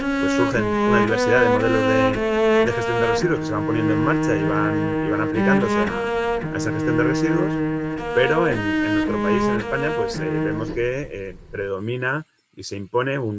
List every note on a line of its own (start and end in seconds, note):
0.00 0.53 C#4
0.55 1.08 G#3
1.08 1.60 B3
1.60 2.13 C4
2.14 2.67 A3
2.67 3.20 A#3
3.22 5.34 D#3
5.36 5.61 G3
5.61 5.87 G#3
5.88 6.41 A#3
6.42 7.97 D#3
7.97 8.51 A#3
8.55 9.07 D#4
9.07 9.60 G#3
9.61 10.14 A#3
10.15 10.68 D#3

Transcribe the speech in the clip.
pues surgen una diversidad de modelos de, gestión de residuos que se van poniendo en marcha y van, y van aplicándose a, esa gestión de residuos, pero en, nuestro país, en España, pues eh, vemos que predomina y se impone un